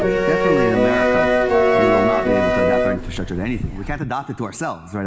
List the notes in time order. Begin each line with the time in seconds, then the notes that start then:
0.00 F#3 F#4 A#4 C#5
0.73 B3 B4 D#5
1.48 A#3 C#5 E5
2.23 B3 B4 D#5